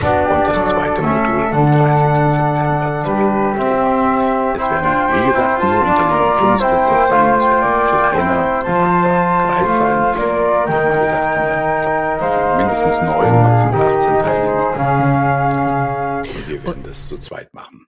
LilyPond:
<<
  \new Staff \with { instrumentName = "flute" } { \time 4/4 \tempo 4 = 118 d''2 e''4 fis''4~ | fis''2 b'4 e''4~ | e''4 g''2 a''4 | ais''4 g''4 f''8 g''4.~ |
g''4 a''2 f''4 | d''4 g''2. | f''2. dis''4 | c''4 f''2. | }
  \new Staff \with { instrumentName = "flute" } { \time 4/4 fis'8 g'8 a'2.~ | a'2 g'2~ | g'4 c''2~ c''8 d''8~ | d''4 c''2 d''4 |
c''1 | ais'1 | c''4 ais'4. gis'8 g'4 | gis'1 | }
  \new Staff \with { instrumentName = "trombone" } { \time 4/4 d'2 cis'4 d'4~ | d'2. c'4~ | c'4 e'8 f'8 g'8 e'8 f'4~ | f'4 e'4 f'2 |
e'4 f'2.~ | f'4 dis'2.~ | dis'2 d'4 dis'4~ | dis'4 cis'2. | }
  \new Staff \with { instrumentName = "double bass" } { \time 4/4 b4 fis4 a4 d4~ | d2 g4 c'4~ | c'4. d'8 e'8 c'8 f'8 d'8 | ais8 g8 c'8 ais8 a4 ais4 |
c'4 f2 a4 | ais4 dis2. | gis4 ais4 ais,4 dis4 | gis4 cis2. | }
>>